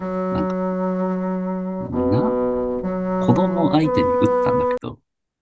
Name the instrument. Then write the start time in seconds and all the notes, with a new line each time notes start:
bassoon
0.00 F#3
1.92 B2
2.82 F#3
3.82 B3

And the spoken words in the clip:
なんか、な、子供相手に打ったんだけど、